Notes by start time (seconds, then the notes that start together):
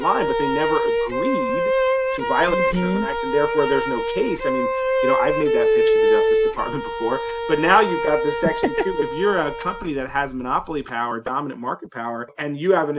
0.00 A#4
1.10 C5
2.19 A#4
2.46 C5
2.74 A#4
4.39 C5
5.44 A4
6.58 A#4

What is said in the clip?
line, but they never agreed to violate mm-hmm. the Sherman Act, and therefore there's no case. I mean, you know, I've made that pitch to the Justice Department before, but now you've got this section two. if you're a company that has monopoly power, dominant market power, and you have an